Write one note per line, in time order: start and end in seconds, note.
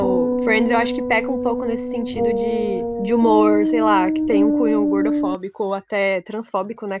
0.00 2.14 B3
2.16 3.21 A#3
3.21 4.28 D#4
4.29 5.35 D4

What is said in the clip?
O Friends eu acho que peca um pouco nesse sentido de, de humor, sei lá, que tem um cunho gordofóbico ou até transfóbico, né?